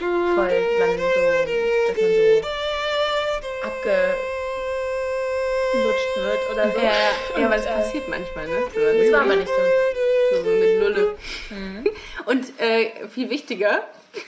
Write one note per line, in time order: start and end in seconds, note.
0.00 0.49 F4
0.49 0.97 A#4
0.97 1.45 C5
1.45 1.94 A#4
1.96 2.42 A4
2.42 3.41 D5
3.41 8.45 C5
8.45 8.70 B4
8.74 9.22 A4
9.22 9.46 G4
9.46 9.94 C5
9.94 10.43 B4
10.43 10.90 A4
10.90 11.15 G#4